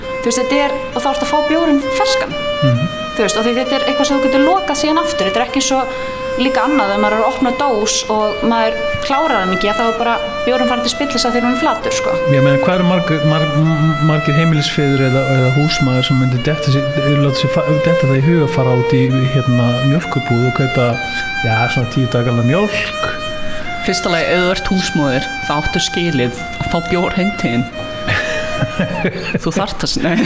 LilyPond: \new Staff \with { instrumentName = "violin" } { \time 4/4 \tempo 4 = 66 c''4 d''4 c''8 d''8 dis''4 | d''8 c''8 d''4 c''2~ | c''4 d''4 e''4 d''4 | e''4 c''4 d''4 e''4 |
f''2 d''4 c''4 | ais'4 dis''4 f''4 g''4 | dis''2 f''4 g''4~ | g''4 f''4. dis''4. | }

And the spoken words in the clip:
þú veist þetta er og þá ertu að fá bjórin ferskan. Þú veist og þetta er eitthvað sem þú getur lokað síðan aftur. Þetta er ekki eins og líka annað ef maður er að opna dós og maður klárar hann ekki að þá er bara bjórin farin til spillis að því hún er flatur sko. Ég meina hvað eru margir, marg, margir heimilisfiður eða, eða húsmaður sem myndi detta, detta það í huga fara út í hérna, mjölkurbúð og kaupa já, svona tíu dagala mjölk Fyrsta lagi, ef þú ert húsmóðir þá áttu skilið að fá bjór heimtíðin Þú að